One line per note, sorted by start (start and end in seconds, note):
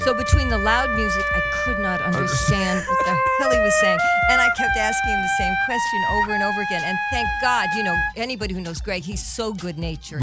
0.00 2.84 D5
2.87 3.43 C5
3.43 3.97 D#5
3.97 4.54 F5
4.57 5.69 G5
5.69 6.26 A#5
6.28 8.14 G#5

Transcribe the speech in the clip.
So between the loud music, I could not understand what the hell he was saying. And I kept asking him the same question over and over again. And thank God, you know, anybody who knows Greg, he's so good natured.